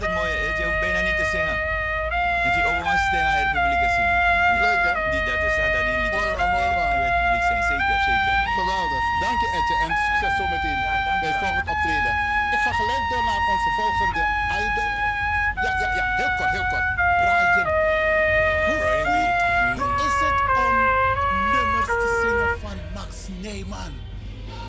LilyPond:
\new Staff \with { instrumentName = "trumpet" } { \time 4/4 \tempo 4 = 85 dis''2. f''4 | g''4 f''2 dis''4~ | dis''4 f''2 g''4 | ais''2 gis''8 g''4.~ |
g''8 gis''4. ais''2 | gis''2 fis''2 | f''4 dis''2 f''4 | cis''4 c''4 cis''4 ais'4 | }